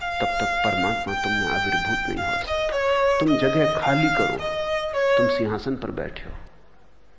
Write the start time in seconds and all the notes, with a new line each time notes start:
0.00 F5
1.07 G5
2.16 F5
2.47 D#5
2.71 C#5
3.27 D#5
3.82 F5
4.38 D#5
4.93 C#5